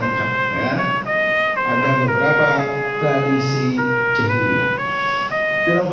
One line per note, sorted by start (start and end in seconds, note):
0.01 0.76 C5
0.76 1.02 C#5
1.05 1.56 D#5
1.56 2.07 C5
2.07 2.58 A#4
2.58 3.74 G#4
3.77 4.28 A#4
4.28 4.77 B4
4.77 5.29 C#5
5.29 5.81 D#5